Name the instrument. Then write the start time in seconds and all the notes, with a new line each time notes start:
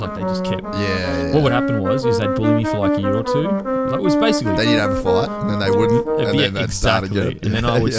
bassoon
0.00 G#3
0.19 F#3
0.62 G#3
1.00 C#3
1.41 C#4
1.83 C4
2.01 A#3
2.20 C4
2.41 D4
2.62 D#4
2.80 D4
3.02 C4
3.24 B3
3.42 G3
3.64 C4
4.01 D4
4.43 D#4
4.63 D4
4.82 C4
5.04 A#3
5.24 G#3
5.64 A#3
6.03 D#3